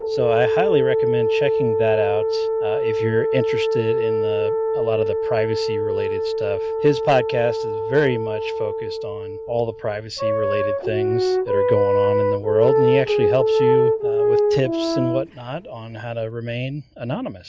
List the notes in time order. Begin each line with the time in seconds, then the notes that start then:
0.00 A4
10.17 C#5
10.83 F#4
11.46 B4
12.43 A4
13.06 G#4
13.36 A4
14.00 G#4
14.63 E4